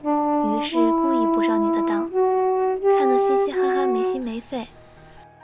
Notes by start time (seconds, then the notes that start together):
0.00 D4
0.68 E4
2.08 F#4
2.79 G4
3.49 F#4